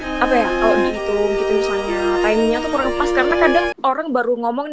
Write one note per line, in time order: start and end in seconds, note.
0.00 0.94 C4
0.00 0.45 D#4
0.00 2.81 D#5
0.00 0.93 G#5
0.45 0.92 F4
0.93 3.72 A#3
0.93 1.87 G4
0.93 3.28 A#5
1.87 2.34 F4
2.35 2.82 D#4
2.81 3.72 F4
2.81 3.72 D5
3.29 3.72 G#5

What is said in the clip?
apa ya kalau dihitung gitu misalnya timingnya tuh kurang pas karena kadang orang baru ngomong